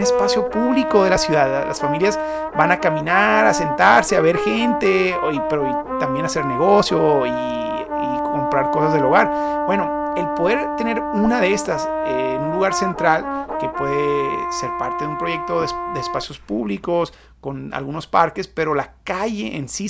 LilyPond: \new Staff \with { instrumentName = "trombone" } { \time 4/4 \tempo 4 = 118 b4 dis'2~ dis'8 d'8 | dis'4 d'8 dis'8 f'8 d'4 dis'8 | g'8 gis'8 d'8 g'8 f'8 dis'8 d'8 c'8~ | c'8 f'4 dis'2 d'8~ |
d'1~ | d'2. dis'4~ | dis'4 f'8 dis'8 cis'8 dis'8 f'4~ | f'1 | }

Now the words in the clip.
espacio público de la ciudad. Las familias van a caminar, a sentarse, a ver gente, pero también hacer negocio y, comprar cosas del hogar. Bueno, el poder tener una de estas eh, en un lugar central que puede ser parte de un proyecto de, espacios públicos con algunos parques, pero la calle en sí